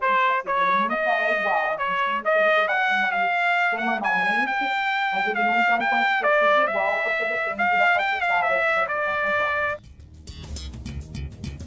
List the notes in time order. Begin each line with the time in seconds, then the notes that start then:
0.01 C5
0.46 C#5
0.89 D#5
1.78 C#5
2.24 D#5
2.68 F#5
3.11 F5
3.77 F#5
4.03 G#5
4.46 G5
5.34 F5
5.79 G5
6.23 D5
6.67 E5
7.57 F5
7.98 G5
8.21 F5
8.42 E5
8.88 D5